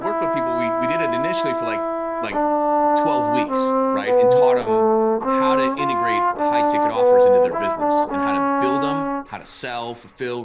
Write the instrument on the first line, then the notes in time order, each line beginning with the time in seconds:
trombone
0.00 E4
2.33 D4
3.47 C4
4.03 B3
4.63 A3
5.23 C4
5.77 F4
6.35 D4
6.93 B3
7.52 E4
7.78 D4
8.09 C#4